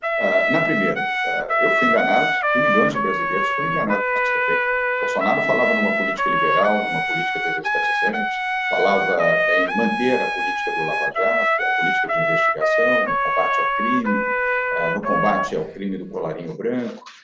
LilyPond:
\new Staff \with { instrumentName = "trumpet" } { \time 4/4 \tempo 4 = 124 e''2 fis''4 e''4 | fis''4 d''4 cis''2 | b'2~ b'8. e''4~ e''16~ | e''8. cis''4 fis''2 gis''16~ |
gis''8. fis''2~ fis''16 dis''4 | gis''2. e''4 | fis''4 e''4 dis''4 cis''4~ | cis''4 b'2 cis''4 | }